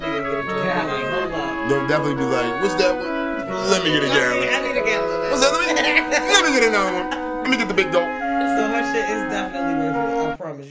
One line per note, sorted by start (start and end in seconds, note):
0.00 0.42 C#4
0.00 0.18 E4
0.00 0.21 D#5
0.00 0.43 E5
0.21 0.43 G#4
0.21 0.86 C#5
0.45 0.87 F#3
0.45 0.67 A4
0.45 1.30 D#5
0.67 0.87 D#4
0.86 1.29 G#3
0.86 1.08 G#4
0.86 1.28 C5
1.08 1.29 F#4
1.28 1.72 C#3
1.28 2.57 E4
1.28 2.14 G#4
1.28 2.15 C#5
1.73 1.93 C#4
1.93 2.14 B3
2.15 2.58 A#3
2.15 2.80 C#5
2.15 3.02 F#5
2.57 3.02 B3
2.57 2.98 D#4
2.80 3.45 B4
2.98 3.46 C#4
2.98 3.41 E4
2.98 3.86 E5
3.46 3.87 F#3
3.46 4.74 F#4
3.46 3.87 A#4
3.86 4.73 B3
3.86 7.72 B4
3.86 4.72 D#5
4.73 5.60 E3
4.73 5.58 G#4
4.73 5.60 E5
5.58 7.78 B3
5.58 8.17 D#4
5.58 7.76 F#5
7.72 9.88 G#4
7.79 8.21 C4
7.79 8.20 G#5
8.17 9.03 C#4
8.17 9.06 C#4
8.17 8.63 F5
8.63 9.27 G#5
9.06 9.49 C4
9.06 9.49 D#4
9.27 9.48 F#5
9.50 10.36 C#4
9.50 9.92 C#4
9.50 10.36 F5
9.92 10.35 A#3
9.92 10.36 A#4